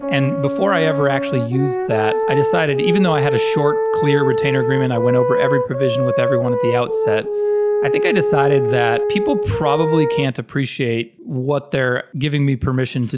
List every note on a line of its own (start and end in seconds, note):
0.00 1.51 C#4
1.51 1.88 F#4
1.88 2.64 A4
2.69 3.04 G#4
3.04 4.92 A4
4.92 5.68 B4
5.71 6.43 C#5
6.43 6.81 B4
6.86 7.22 A4
7.22 9.50 G#4
9.50 10.26 A#4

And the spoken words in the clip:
And before I ever actually used that, I decided, even though I had a short, clear retainer agreement, I went over every provision with everyone at the outset. I think I decided that people probably can't appreciate what they're giving me permission to